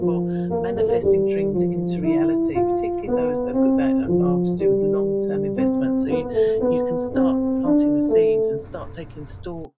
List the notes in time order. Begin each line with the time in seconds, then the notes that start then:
0.00 F3
0.50 A#3
0.76 A3
0.88 A#3
1.03 G3
1.53 F3
2.03 E4
2.54 F4
3.08 B3
3.53 C4
4.07 F3
4.59 G3
5.56 C4
6.10 B3
6.34 A3
6.60 B3
7.14 C4
7.65 D4
8.09 A3